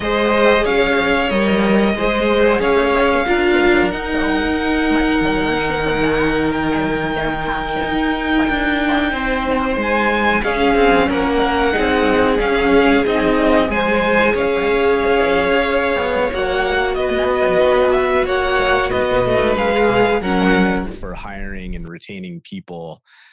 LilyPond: <<
  \new Staff \with { instrumentName = "violin" } { \time 4/4 \tempo 4 = 92 dis''4 f''4 dis''2 | f''2 fis''2~ | fis''2 g''2~ | g''2. gis''4 |
f''4 fis''2 f''4 | dis''4 gis''4 f''2~ | f''4 fis''4 dis''4. e''8 | fis''4 dis''4 f''4 fis''4 | }
  \new Staff \with { instrumentName = "violin" } { \time 4/4 c''4 cis''2 c''4 | cis''4 ais'2.~ | ais'1~ | ais'2 c''2 |
gis'4 ais'4 gis'2~ | gis'4 c''4 cis''2~ | cis''2 b'2 | cis''4 b'2 ais'4 | }
  \new Staff \with { instrumentName = "viola" } { \time 4/4 gis'2 ais'4 gis'4~ | gis'4 f'4 dis'2~ | dis'1~ | dis'1 |
cis'2 dis'4 cis'4 | dis'4 gis'2.~ | gis'4 fis'2.~ | fis'2 gis'4 cis'4 | }
  \new Staff \with { instrumentName = "cello" } { \time 4/4 gis4 cis'4 g4 gis4 | cis'4 d'4 dis'2 | dis1 | dis'4 d'4 c'4 gis4 |
cis'8 c'8 ais4 c'4 cis'4 | c'4 gis4 cis'2~ | cis'8 b8 ais4 b2 | ais4 b8 a8 gis4 fis4 | }
>>